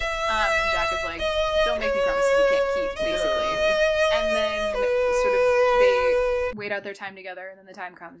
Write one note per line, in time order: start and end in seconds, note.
0.00 1.16 E5
1.19 1.78 D#5
1.80 2.96 C#5
2.96 4.74 D#5
4.74 6.52 B4